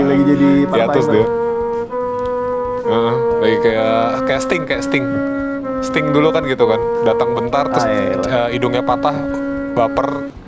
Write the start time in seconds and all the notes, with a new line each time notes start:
0.00 F#3
0.92 A#3
1.89 B3
2.82 A#3
3.74 C4
4.68 C#4
5.62 C4
6.58 A#3
7.50 C4
8.46 C#4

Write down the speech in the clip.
lagi jadi part Hiatus dia. Heeh, lagi kayak kayak Sting, kayak Sting. Dulu kan gitu kan. Datang bentar terus Ah, iya, iya. eh, hidungnya patah, baper